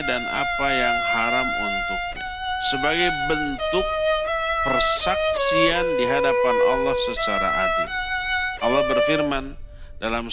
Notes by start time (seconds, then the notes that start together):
0.00 F5
2.16 F#5
3.58 D#5
4.27 E5
5.00 D#5
5.36 C#5
5.73 B4
7.16 E5
7.87 F#5
8.60 D5